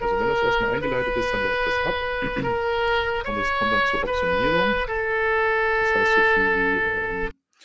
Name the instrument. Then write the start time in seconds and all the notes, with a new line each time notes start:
oboe
0.00 A#4
0.81 B4
2.43 A#4
3.24 C#5
4.05 B4
4.87 A4